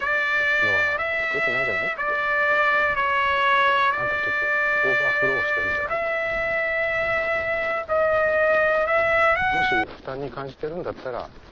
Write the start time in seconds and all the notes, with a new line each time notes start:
0.00 D5
0.98 E5
1.97 D5
2.95 C#5
3.91 D5
5.89 E5
7.88 D#5
8.87 E5
9.35 F#5